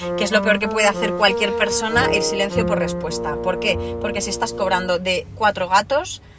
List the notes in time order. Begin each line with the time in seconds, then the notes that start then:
0.00 F3
0.29 G3
0.60 A3
0.92 F3
1.25 A#3
1.88 D#3
2.49 F3
3.06 A#2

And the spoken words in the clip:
que es lo peor que puede hacer cualquier persona, el silencio por respuesta. ¿Por qué? Porque si estás cobrando de cuatro gatos,